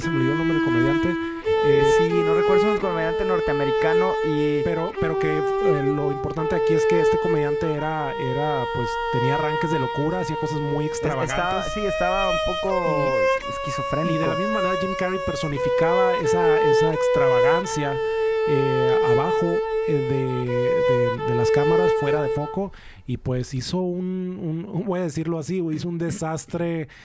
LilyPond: \new Staff \with { instrumentName = "violin" } { \time 4/4 \tempo 4 = 85 e'2 a'4 gis'4 | a'2. g'4~ | g'4 a'2 ais'4~ | ais'1 |
dis''2 c''4 cis''4~ | cis''2 b'4 a'4 | b'4 a'2.~ | a'4 b'4 a'2 | }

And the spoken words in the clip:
Se me olvidó el nombre del comediante. Eh, Eh, sí, no recuerdo, es un comediante norteamericano y... Pero, pero que lo importante aquí es que este comediante era, era, pues, tenía arranques de locura, hacía cosas muy es- extravagantes. Estaba, sí, estaba un poco esquizofrénico. Y de la misma manera Jim Carrey personificaba esa, esa extravagancia eh, abajo eh, de, de- de las cámaras, fuera de foco, y pues hizo un, voy a decirlo así, hizo un desastre